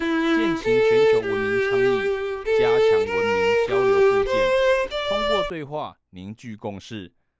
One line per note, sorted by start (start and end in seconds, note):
0.00 0.61 E4
0.64 1.22 A4
1.22 2.45 G4
2.45 3.06 A4
3.06 3.67 A#4
3.69 4.26 G4
4.26 4.87 C5
4.91 5.50 D5